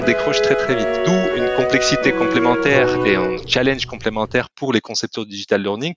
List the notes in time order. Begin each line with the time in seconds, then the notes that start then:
0.00 G#3 G#4 B4 E5
0.66 A#3 F#4 C#5
1.36 B3 D#5
1.68 B4
2.01 F#3 E4 C#5
2.37 A#4
2.70 B2 D#4 F#4 B4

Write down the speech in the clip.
décroche très très vite. D'où une complexité complémentaire et un challenge complémentaire pour les concepteurs de digital learning.